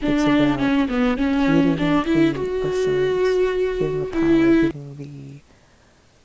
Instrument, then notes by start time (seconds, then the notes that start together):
viola
0.02 D4
0.58 C#4
0.88 B3
1.17 C#4
1.78 D4
2.05 E4
2.34 F#4
4.13 E4